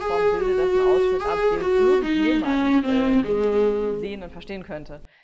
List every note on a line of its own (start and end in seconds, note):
0.00 0.41 G#4
0.41 1.20 F#4
1.20 1.60 G#4
1.61 2.01 F#4
2.02 2.42 D#4
2.43 2.82 C#4
2.82 3.23 C4
3.24 4.05 G#3